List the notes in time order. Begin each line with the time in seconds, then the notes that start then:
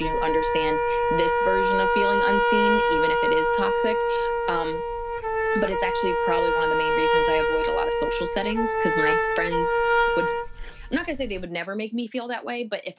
0.00 A#4
5.22 A4
5.71 A#4
8.55 A4
9.50 A#4